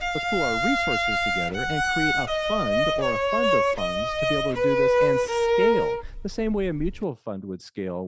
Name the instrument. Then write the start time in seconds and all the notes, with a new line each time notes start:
violin
0.00 F5
1.54 F#5
2.27 D#5
3.01 C#5
3.77 D#5
4.55 B4
5.26 A#4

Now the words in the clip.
Let's pool our resources together and create a fund or a fund of funds to be able to do this and scale the same way a mutual fund would scale